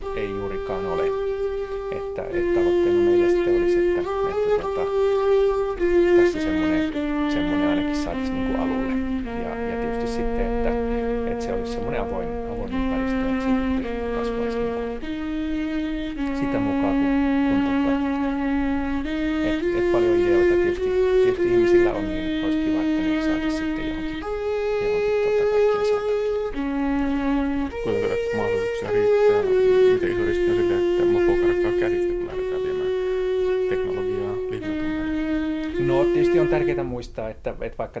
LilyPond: \new Staff \with { instrumentName = "viola" } { \time 4/4 \tempo 4 = 52 g'2 f'4. g'16 gis'16 | g'4 f'8 dis'8 d'4 c'4 | ais2. c'4 | ais4 dis'4 cis'2~ |
cis'8 dis'8 f'4 fis'8 f'8 dis'4~ | dis'4 gis'2 cis'4 | ais'4 gis'8 fis'8 f'2 | fis'2 dis'4 f'4 | }